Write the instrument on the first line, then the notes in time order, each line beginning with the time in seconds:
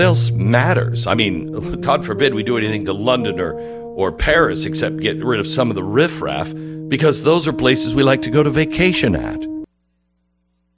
tuba
0.00 A#2
1.09 D#3
1.60 F3
2.14 G3
2.66 D#3
3.18 A#3
4.28 D#3
7.49 D#4